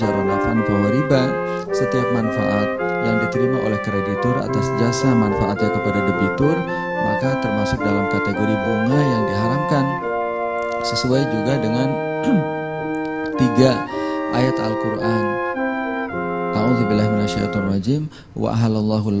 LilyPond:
<<
  \new Staff \with { instrumentName = "trumpet" } { \time 4/4 \tempo 4 = 108 c''2. d''4 | dis''4 f''4 d''2 | c''2 f''4. g''8 | a''4 g''4 f''4 g''4 |
a''2 f''2 | g''1 | gis''4 ais''2 gis''4 | g''4 f''2. | }
  \new Staff \with { instrumentName = "horn" } { \time 4/4 g'4 c''2 b'4 | c''2. b'4 | g'2 f'8 g'8 a'8 ais'8 | c''2 a'4 c''4~ |
c''2 d''2 | ais'1~ | ais'4 cis''4 c''2~ | c''8 ais'8 gis'2. | }
  \new Staff \with { instrumentName = "trombone" } { \time 4/4 dis'8 f'8 g'4 gis'4 g'4~ | g'4 gis'4 g'4. f'8 | e'4. d'8 c'2~ | c'8 d'8 e'4 f'4 e'4 |
f'1 | dis'1 | f'4 g'2 f'4 | e'4 c'2. | }
  \new Staff \with { instrumentName = "tuba" } { \time 4/4 c'8 d'8 dis'8 c'8 f4 g4 | c'4 f4 g2 | c4 c'8 ais8 a8 g8 f8 e8 | f4 c'4 d'4 c'8 ais8 |
a8 g8 f4 ais2 | dis2. dis'4 | d'4 dis'4 e'4 f'4 | c'4 f2. | }
>>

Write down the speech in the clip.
jaronafan bahwa riba. Setiap manfaat yang diterima oleh kreditur atas jasa manfaatnya kepada debitur maka termasuk dalam kategori bunga yang diharamkan. Sesuai juga dengan tiga ayat Al-Quran A'udzubillahi minasyaitonirrajim wa ahallallahu